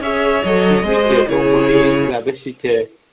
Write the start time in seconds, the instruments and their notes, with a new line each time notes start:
0.00 cello C#4, viola G#4, violin C#5 E5
0.44 cello F#3, viola A4, violin D#5
0.82 cello G#3, viola G#4, violin C5
1.05 viola F#4
1.27 cello C#3, viola E4, violin G#4 C#5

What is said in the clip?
چیزی که به عنوان یک روشی که